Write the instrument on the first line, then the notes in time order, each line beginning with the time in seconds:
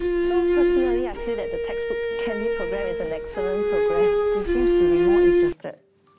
viola
0.00 F4
1.15 A#4
3.34 G#4
4.45 F4